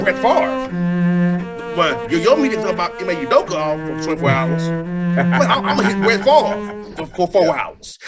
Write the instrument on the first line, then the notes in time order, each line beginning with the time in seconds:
cello
0.00 C4
0.70 F3
1.41 A#3
2.09 A3
2.77 A#3
3.47 D#3
4.16 E3
4.84 F3
5.54 G3
6.22 G#3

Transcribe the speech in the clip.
Brett Favre. Well, your, your meeting talk about Ime Udoka off for 24 hours. I'm, I'm, gonna hit Brett Favre for, for four hours.